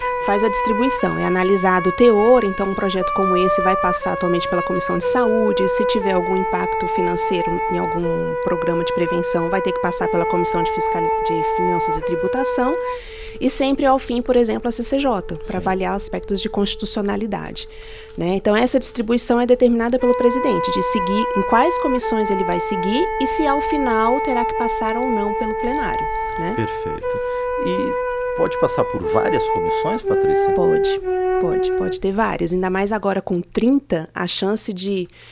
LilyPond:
\new Staff \with { instrumentName = "flute" } { \time 4/4 \tempo 4 = 60 b'4 cis''2 d''4 | cis''4 b'4 a'2 | b'2 a'2 | b'4 a'2.~ |
a'1 | b'2 a'2~ | a'2. b'4~ | b'4 a'4 g'4 fis'4 | }